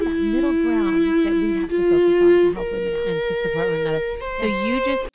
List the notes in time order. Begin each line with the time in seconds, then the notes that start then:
0.00 E4
1.69 F4
2.56 A#4
4.21 C5